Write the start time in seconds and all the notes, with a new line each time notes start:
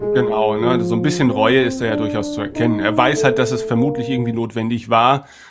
0.00 G#3
0.61 F3
1.22 C4
1.86 D4
2.54 D#4
3.14 A3
3.74 A#3